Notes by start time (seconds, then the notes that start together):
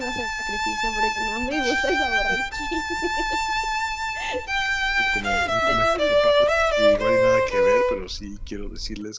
0.00 A5
1.51 G5
2.51 A5
4.47 G5
5.24 F5
5.47 E5
5.98 D5
6.48 E5
6.71 D5
6.99 C5
7.50 B4